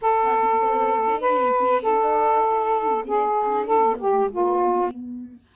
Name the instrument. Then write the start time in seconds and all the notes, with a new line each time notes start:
saxophone
0.01 A4
1.20 B4
1.82 A4
3.06 G#4
3.65 A4
3.99 G4
4.31 F4